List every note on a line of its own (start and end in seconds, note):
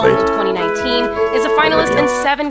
0.00 0.56 A3
0.00 0.57 C#4
0.00 1.13 E4
0.00 0.56 A4
0.56 1.13 G#3
0.56 1.71 E4
0.56 1.14 B4
1.14 1.70 A3
1.14 1.71 A4
1.14 1.69 C#5
1.69 2.26 B3
1.69 2.26 F#4
1.69 2.26 B4
1.69 2.26 D5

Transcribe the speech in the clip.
played. in 2019, is a finalist in seven